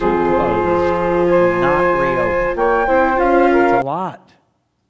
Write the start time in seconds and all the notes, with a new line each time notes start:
0.00 F2 F4 G#4 C5
0.63 F3
1.26 C5 G#5
2.55 A#3 C#5 G5
2.86 C4 E4 C5
3.15 C#4 F4 F5
3.51 A#4